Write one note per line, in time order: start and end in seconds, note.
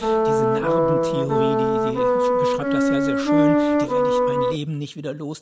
0.00 0.60 A3
0.60 1.26 E3
1.28 1.93 A3
1.94 2.59 B3
2.59 3.25 C#4
3.25 3.87 D4
3.87 4.53 B3